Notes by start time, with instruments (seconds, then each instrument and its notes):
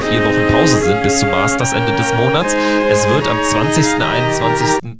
0.00 cello C4 D#4, violin G#4, trumpet D#5
0.79 cello C#4, trumpet F5
1.59 cello A#3, violin A#4, trumpet G5
2.39 cello G#3 D#4, violin C5, trumpet G#5
2.81 cello G#4
3.20 cello D#4, violin C#5, trumpet A#5
3.63 violin D#5
3.82 violin F5
3.98 cello D#3 G4, violin D#5
4.41 violin A#4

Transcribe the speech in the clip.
vier Wochen Pause sind bis zum Masters Ende des Monats. Es wird am 20. 21.